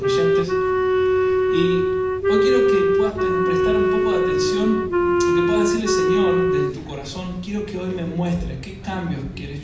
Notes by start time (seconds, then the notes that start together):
0.00 G4
0.46 F#4
2.21 G4
3.15 F#4
4.89 F4
5.82 F#4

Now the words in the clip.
creyentes. Y hoy quiero que puedas pre- prestar un poco de atención, aunque puedas decirle, Señor, desde tu corazón, quiero que hoy me muestres qué cambios quieres